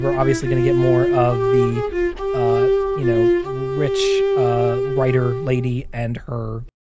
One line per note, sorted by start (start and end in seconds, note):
0.00 0.20 F4
0.20 0.42 E4
0.43 1.28 F4
1.28 1.71 G4
1.72 1.91 G#4
1.91 2.13 F4
2.17 3.02 G4
3.02 3.43 F4
3.43 5.68 G4